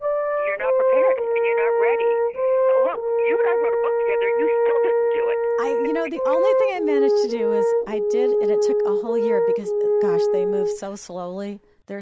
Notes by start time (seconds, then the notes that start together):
0.00 D5
0.60 C5
1.17 A#4
2.34 C5
2.94 A#4
6.14 C5
6.75 G#4
7.28 A#4
7.88 G#4
9.05 A#4
9.62 G#4